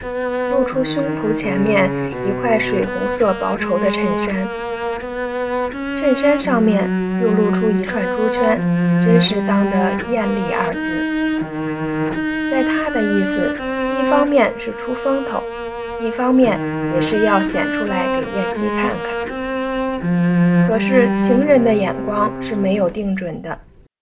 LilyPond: \new Staff \with { instrumentName = "cello" } { \time 4/4 \tempo 4 = 84 b4 dis4 cis4 b,4 | b8 ais8 gis4 ais4 b4 | cis'4 fis2 b4 | f4 g4 ais4 dis'4 |
dis4 dis'4 d'4 c'4 | ais2. dis4 | dis'8 d'8 c'8 ais8 gis8 ais8 c'4 | f4 g4 c2 | }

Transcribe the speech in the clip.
露出胸脯前面一块水红色薄绸的衬衫。衬衫上面又露出一串珠圈，真是当得艳丽二字。在他的意思，一方面是出风头，一方面也是要显出来给燕西看看。可是情人的眼光是没有定准的。